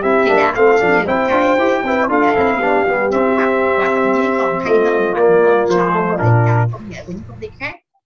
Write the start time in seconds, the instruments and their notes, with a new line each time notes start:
0.00 tuba C4, trombone E4, horn G4, trumpet E5
0.27 tuba A#3, trombone D4
0.54 tuba A3, trombone C4, horn A4, trumpet F5
0.79 tuba F3, trombone D4
1.05 tuba C4, trombone E4, horn C5, trumpet G5
1.30 tuba D4, trombone F4
1.57 tuba E4, trombone G4
1.82 tuba C4, trombone E4, horn B4
2.08 tuba D4, trombone F4, horn A4, trumpet F5
2.34 tuba C4, trombone E4
2.57 tuba B3, trombone D4, horn G4
2.86 tuba G3, trombone B3
3.10 tuba C4, trombone C4, trumpet E5
4.64 tuba A3, horn F4, trumpet D#5
5.14 tuba A#3, trombone A#3, trumpet D5
5.68 tuba F3, trumpet C5
5.91 trombone A3
6.17 tuba A#2, trombone D4, trumpet A#4